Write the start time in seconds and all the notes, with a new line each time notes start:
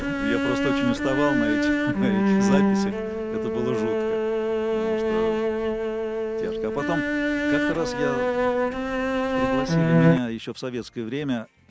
0.00 C#4
0.97 D4
1.94 G3
2.91 A3
6.78 D4
7.75 B3
8.72 C4
9.68 E3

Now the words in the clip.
Я просто очень уставал на, эти, на этих записях. Это было жутко, потому что тяжко. А потом как-то раз я пригласили меня еще в советское время